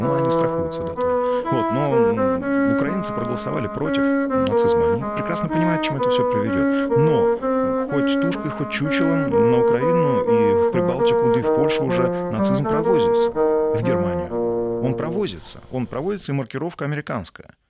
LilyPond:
\new Staff \with { instrumentName = "bassoon" } { \time 4/4 \tempo 4 = 126 e2 b4 e'4 | ais8 c'8 cis'4 gis2 | cis'4 c'8 ais4 gis4 dis'8~ | dis'8 b4 cis'4 ais4 c'8~ |
c'8 cis'4 gis4 cis'4 ais8~ | ais8 b4 ais4 f8 ais4 | dis4 f4 g8 a8 ais4 | dis4 f4 ais,2 | }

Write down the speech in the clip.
Ну, они страхуются, да, тоже. Вот, но украинцы проголосовали против нацизма. Они прекрасно понимают, к чему это все приведет. Но э, хоть тушкой, хоть чучелом на Украину и в Прибалтику, да и в Польшу уже нацизм провозится. И в Германию. Он провозится. Он проводится, и маркировка американская.